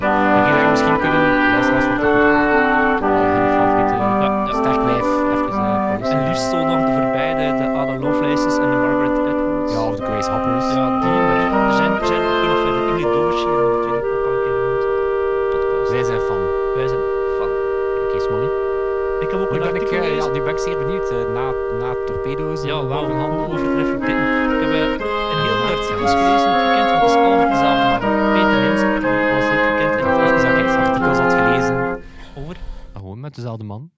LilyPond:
<<
  \new Staff \with { instrumentName = "flute" } { \time 4/4 \tempo 4 = 60 b'2 a'4 g'4 | d''2 e''2 | d''2 dis''2~ | dis''4 d''4 dis''2~ |
dis''1~ | dis''1~ | dis''2 f''2 | dis''8 cis''8 c''2 gis'4 | }
  \new Staff \with { instrumentName = "oboe" } { \time 4/4 d'4 g'4 fis'4 d'4 | g'1~ | g'2. a'8 ais'8 | c''4 ais'2.~ |
ais'1~ | ais'1 | gis'8 ais'8 c''4 cis''4. c''8 | ais'4 gis'4 g'4 f'4 | }
  \new Staff \with { instrumentName = "clarinet" } { \time 4/4 b8 c'8 d'4. c'8 b4~ | b8 c'8 d'8 b8 c'2 | d'2 c'2 | f'2 g'2~ |
g'1~ | g'2.~ g'8 f'8 | dis'4 gis'2 cis'4 | dis'2 c'2 | }
  \new Staff \with { instrumentName = "bassoon" } { \time 4/4 g,8 a,8 b,8 c8 d4 g,4 | g8 a8 b8 g8 c'2 | b2 c'4 f8 g8 | a4 ais4 dis2~ |
dis1~ | dis2. dis'8 cis'8 | c'4 gis4 cis'8 c'8 ais8 gis8 | g4 gis4 e4 f4 | }
>>